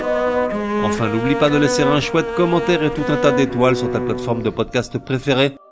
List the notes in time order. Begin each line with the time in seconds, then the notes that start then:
0.00 B3
0.51 G#3
0.98 A#3
1.48 B3
1.98 A#3
2.98 B3
3.48 B2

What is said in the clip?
Enfin, n'oublie pas de laisser un chouette commentaire et tout un tas d'étoiles sur ta plateforme de podcast préférée.